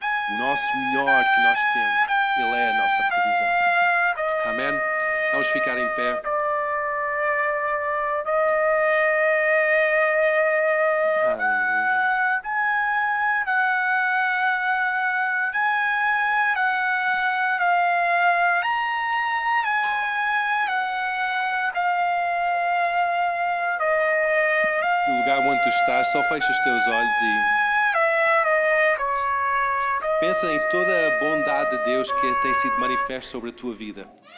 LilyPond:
\new Staff \with { instrumentName = "trumpet" } { \time 4/4 \tempo 4 = 58 gis''4 g''8 gis''8 g''4 f''4 | dis''2 d''2 | dis''2. fis''4 | gis''4 fis''2 gis''4 |
fis''4 f''4 ais''4 gis''4 | fis''4 f''2 dis''4 | f''4. fis''8 gis''4 e''8 dis''8 | cis''4 dis''2 cis''4 | }